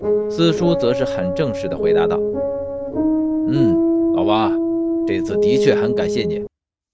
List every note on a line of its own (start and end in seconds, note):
0.02 0.60 G#3
0.61 1.76 C#4
1.76 2.33 G#3
2.33 2.92 C#4
2.95 3.53 D#4
3.53 5.28 E4
5.28 6.45 G#3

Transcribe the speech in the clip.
四叔则是很正式的回答道：“嗯，老王。”这次的确很感谢你，